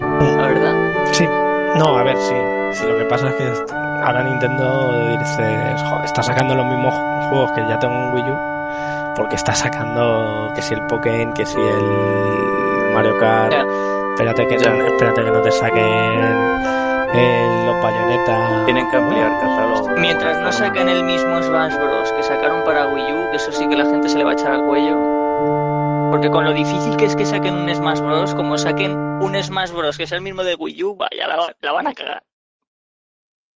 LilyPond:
<<
  \new Staff \with { instrumentName = "trumpet" } { \time 4/4 \tempo 4 = 65 d''2 e''2 | fis''1~ | fis''1~ | fis''8 d''2. e''8~ |
e''8 f''4 g''4 a''4.~ | a''4. g''4 e''4 g''8~ | g''4. f''2~ f''8~ | f''1 | }
  \new Staff \with { instrumentName = "horn" } { \time 4/4 fis'8 g'8 a'4 b'4 a'4~ | a'1~ | a'1~ | a'8 b'2. g'8~ |
g'8 c''8 a'8 ais'8 c''2~ | c''8 d''2 c''4 a'8~ | a'1~ | a'1 | }
  \new Staff \with { instrumentName = "trombone" } { \time 4/4 a4 d'2 cis'4 | d'1~ | d'1~ | d'2.~ d'8 c'8~ |
c'4 f'4 e'8 f'4.~ | f'4. g'2 e'8~ | e'4. d'2~ d'8~ | d'1 | }
  \new Staff \with { instrumentName = "tuba" } { \time 4/4 d8 e8 fis4 g4 a4 | d1~ | d1~ | d8 g2. c'8 |
ais8 a8 f8 c'4 f4 f'8 | e'8 d'8 c'8 b4 c'4 cis'8~ | cis'4. d'2 d8~ | d1 | }
>>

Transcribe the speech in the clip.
Mm. La verdad. Sí, no, a ver, sí. Sí, lo que pasa es que ahora Nintendo dice, está sacando los mismos juegos que ya tengo en Wii U, porque está sacando que si el Pokémon, que si el Mario Kart. Espérate que, no, espérate que no te saquen los bayonetas. Tienen que ampliar catálogo. Mientras no saquen el mismo Smash Bros. que sacaron para Wii U, que eso sí que la gente se le va a echar al cuello. Porque con lo difícil que es que saquen un Smash Bros., como saquen un Smash Bros. que es el mismo de Wii U, vaya, la, van a cagar.